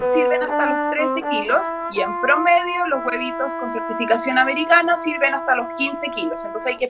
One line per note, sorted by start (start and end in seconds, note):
0.00 0.48 B3
0.48 0.97 D4
0.97 1.21 C4
1.22 1.46 D4
1.48 1.95 E4
1.95 2.91 F4
2.91 6.81 E4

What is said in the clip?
sirven hasta los 13 kilos y en promedio los huevitos con certificación americana sirven hasta los 15 kilos. Entonces hay que